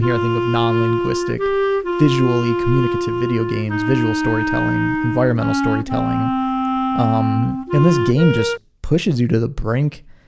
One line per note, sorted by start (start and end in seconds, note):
0.01 1.37 F4
1.37 1.83 G4
1.83 3.66 F4
3.67 5.36 D#4
5.36 5.82 C#4
5.87 7.67 C4
7.67 8.13 F4
8.14 8.58 A#4